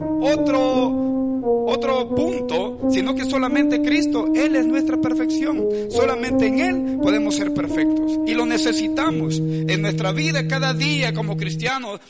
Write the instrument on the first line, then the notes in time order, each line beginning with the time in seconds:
tuba
0.00 D#4
0.36 D4
0.73 C4
1.42 A#3
2.09 B3
2.81 C4
3.48 D4
4.18 D#4
5.56 G#3
5.93 A#3
6.29 C4
6.98 D4
7.69 D#4
9.07 D#3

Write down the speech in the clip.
otro otro punto, sino que solamente Cristo, Él es nuestra perfección. Solamente en Él podemos ser perfectos. Y lo necesitamos. En nuestra vida, cada día como cristianos,